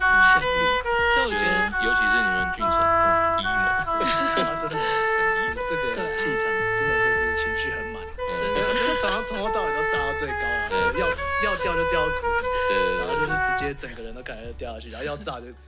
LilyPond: \new Staff \with { instrumentName = "oboe" } { \time 4/4 \tempo 4 = 140 fis'4 b'4 ais'4 gis'4 | fis'2 e'2 | fis'4 e'2 a'4~ | a'4 b'4 a'2~ |
a'2. b'4~ | b'2 a'2 | gis'4 ais'8 b'8 cis''4 b'4~ | b'8 ais'8 b'4. ais'8 fis'4 | }